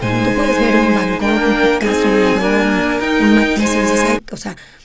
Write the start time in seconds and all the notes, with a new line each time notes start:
0.00 G#3 D#4 C5 G#5
1.20 A#3 D4 A#4 G5
1.80 C4 D#4 G#4 G#5
2.39 A#3 D4 A#4
3.00 D#4 G5
3.58 G#3 C5 G#5